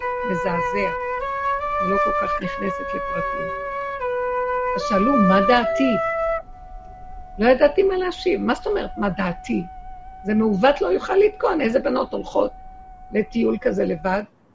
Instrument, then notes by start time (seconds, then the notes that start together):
flute
0.00 B4
1.20 C#5
1.60 D5
2.43 C#5
4.00 B4
4.79 D5
5.60 E5
6.38 F#5